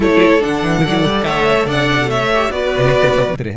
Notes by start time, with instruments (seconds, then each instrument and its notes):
0.00 cello A3, viola E4, violin A4 C#5
0.40 cello D3, viola D4, violin F#5
0.62 cello E3
0.84 cello F#3, viola A4, violin D5
1.04 cello G3
1.25 cello A3, violin C#5 E5
1.66 cello D4, violin D5 F#5
2.06 cello A3, violin C#5 E5
2.33 viola G4
2.50 cello B3, viola F#4, violin B4 D5